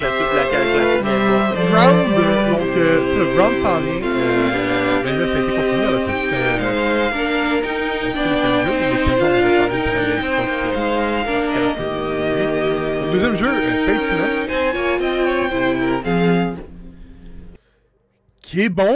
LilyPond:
<<
  \new Staff \with { instrumentName = "violin" } { \time 4/4 \tempo 4 = 116 e''4 f''4 e''4 d''4~ | d''4 c''2~ c''8. f''16~ | f''4.~ f''16 dis''2 g''16~ | g''8. f''2 g''4~ g''16~ |
g''4.~ g''16 f''4 g''4~ g''16~ | g''8. f''4. dis''4.~ dis''16~ | dis''2 g''2 | gis''4 g''2 f''4 | }
  \new Staff \with { instrumentName = "violin" } { \time 4/4 c''4. b'8 c''2~ | c''8 b'8 g'2~ g'8. f'16~ | f'8. g'2.~ g'16~ | g'8. c''4 ais'2 d''16~ |
d''8. c''4. ais'4. c''16~ | c''4.~ c''16 ais'4 g'4~ g'16~ | g'2 ais'2 | c''8 cis''8 dis''8 cis''8 c''8 ais'8 gis'4 | }
  \new Staff \with { instrumentName = "viola" } { \time 4/4 g'4 f'4 g'4 a'4 | g'8. f'16 e'2~ e'8. c'16~ | c'8. d'4 c'2 dis'16~ | dis'4.~ dis'16 d'4 dis'4 d'16~ |
d'8. dis'4 f'4 dis'4~ dis'16~ | dis'4.~ dis'16 d'4 ais4~ ais16~ | ais2 dis'2~ | dis'8 f'4. e'4 c'4 | }
  \new Staff \with { instrumentName = "cello" } { \time 4/4 c'8 b8 a4 g4 f4 | g4 c2~ c8. a16~ | a8. b4 c'2~ c'16~ | c'16 ais8 gis4 ais4 dis'4 b16~ |
b8. c'4 d'4 dis'8 d'8 c'16~ | c'16 ais8 gis4 ais4 dis4~ dis16~ | dis2 dis'4 cis'4 | c'8 ais8 c'4 c4 f4 | }
>>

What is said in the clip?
la, la, quand la fourmi est morte? Ground, euh, donc, euh, c'est ça, Ground s'en vient. euh, ben là, ça a été confirmé à la suite, mais euh, on sait les quatre jeux. là. Les quatre jeux, on avait parlé durant le Xbox euh, podcast, le, le, le débrief. Donc, deuxième jeu, euh, Paytiment, qui, qui, qui est bon.